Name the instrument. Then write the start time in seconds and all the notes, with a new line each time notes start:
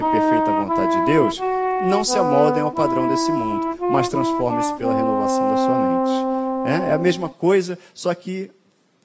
saxophone
0.00 D#4
0.65 E4
1.36 F#4
2.05 B3
2.72 E4
3.76 F4
4.09 E4
4.45 D4
4.77 C4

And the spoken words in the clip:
e perfeita vontade de Deus, não se amoldem ao padrão desse mundo, mas transformem-se pela renovação da sua mente. É, é a mesma coisa, só que